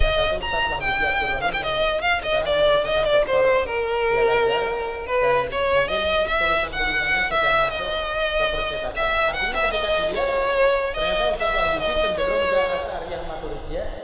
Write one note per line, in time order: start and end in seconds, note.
0.00 0.40 D#5
0.41 0.80 A#5
0.80 1.41 G5
1.41 1.51 F5
1.53 1.62 G5
1.62 2.01 D#5
2.01 2.21 F5
2.22 2.43 D#5
2.45 2.85 D5
2.85 3.04 D#5
3.04 3.24 D5
3.26 3.66 C5
3.66 5.06 A#4
5.06 5.47 B4
5.51 5.87 C#5
5.87 6.27 D#5
6.27 6.67 E5
6.72 7.30 F#5
7.30 7.70 E5
7.70 8.91 D#5
8.96 9.33 E5
9.33 9.53 F#5
9.54 9.71 E5
9.71 10.11 D#5
10.14 10.93 C#5
10.93 11.34 D#5
11.39 11.79 E5
11.79 12.17 D#5
12.17 12.98 C#5